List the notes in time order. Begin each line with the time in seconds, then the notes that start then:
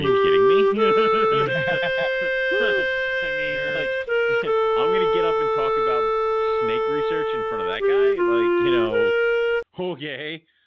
0.02 G4
0.75 A4
1.47 C5
4.07 A#4
4.44 A4
7.79 G4
8.15 F4
8.90 A#4